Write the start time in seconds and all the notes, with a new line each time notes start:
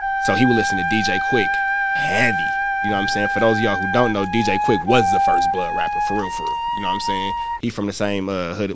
0.00 G5
4.14 G#5
4.86 G5
5.52 G#5
6.20 A#5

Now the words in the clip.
So he would listen to DJ Quik heavy. You know what I'm saying? For those of y'all who don't know, DJ Quik was the first blood rapper, for real, for real. You know what I'm saying? He from the same uh, hood.